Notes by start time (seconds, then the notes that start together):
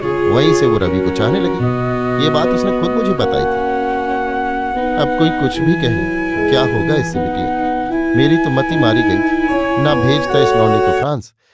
0.00 C#3 F4 G#4 C#5
0.79 F#3 C#4 F#4 A#4
1.58 B2 B3 D#5
2.41 B3
3.16 A#3 C#4 F#5
4.74 B3 D#4 B4
5.53 E3 E4 G#5
5.95 F#3
6.35 G#3
6.73 E3
7.12 B3 D#4 F#5
7.89 E4 G#5
8.70 D#4
9.47 C#4 C#5
9.90 B3
10.25 A3 F#4 F#5